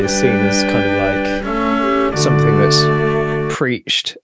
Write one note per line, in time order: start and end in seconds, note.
0.00 1.46 G3
0.00 1.41 D4
0.00 1.45 B4
0.00 1.44 G5
1.42 2.13 A3
1.42 2.13 C#4
1.42 1.80 A4
1.42 2.11 E5
1.82 2.12 G4
2.11 3.55 D3
2.11 3.55 A3
2.11 3.53 F#4
2.11 3.52 D5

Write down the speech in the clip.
is seen as kind of like something that's preached